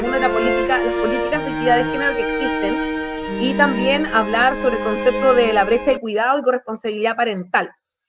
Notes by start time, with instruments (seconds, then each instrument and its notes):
0.00 cello A3, viola F4, violin C5 F5
0.68 cello A#3, violin A#4 D5
1.32 cello D#3, viola D#4, violin G5
1.96 cello D#4
3.23 cello G3, violin A#5
4.06 cello G#3, violin C5 G#5